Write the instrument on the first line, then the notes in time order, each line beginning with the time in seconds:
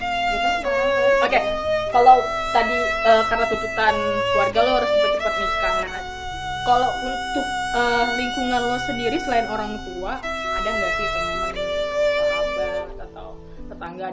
violin
0.00 F5
0.63 C#5
1.29 D#5
1.92 E5
3.87 C#5
4.54 D5
5.19 E5
5.87 F#5
10.22 E5
11.55 D5